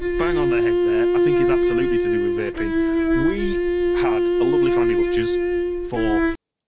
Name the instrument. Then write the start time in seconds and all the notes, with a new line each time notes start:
viola
0.00 F4
2.56 E4
3.37 F4
5.94 E4